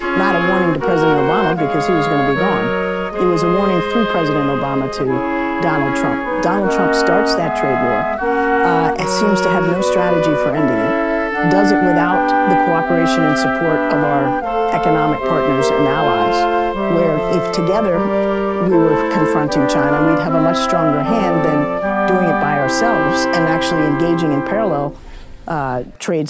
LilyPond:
<<
  \new Staff \with { instrumentName = "flute" } { \time 4/4 \tempo 4 = 77 cis''4 fis''4 f''4 dis''4~ | dis''2~ dis''8 cis''4.~ | cis''8 dis''4 e''4 fis''4 cis''8~ | cis''8 d''4 e''4 fis''4 g''8~ |
g''8 e''4. f''16 g''16 f''4 e''8~ | e''8 f''4 e''4 d''4. | c''4 d''4 e''4 d''4~ | d''4 c''2. | }
  \new Staff \with { instrumentName = "oboe" } { \time 4/4 gis'4 ais'8 c''8 cis''2 | c''2~ c''8 gis'4.~ | gis'8 fis'4 gis'4 fis'4 ais'8~ | ais'8 b'4 a'2 g'8~ |
g'2~ g'8 c''4.~ | c''2. ais'4 | a'4 g'8 f'8 e'4 a'4 | g'1 | }
  \new Staff \with { instrumentName = "clarinet" } { \time 4/4 f'4 fis'4 gis'4 ais'4 | gis'2~ gis'8 e'4. | dis'8 cis'4 b4 cis'4 fis'8~ | fis'4. e'4 d'4.~ |
d'8 c'4 d'4 a'4 g'8~ | g'8 f'4 g'8 a'4 g'4 | e'4 d'4 c'2 | b4 e'2. | }
  \new Staff \with { instrumentName = "bassoon" } { \time 4/4 cis'8 c'8 ais4 gis4 fis4 | gis2~ gis8 cis4 cis'8 | b8 ais4 gis4 ais4 fis8~ | fis8 b4 cis'4 d'4 b8~ |
b8 c'4 b4 a4 c'8 | ais8 a4 g8 f4 g4 | a4 b4 c'4 f4 | g4 c2. | }
>>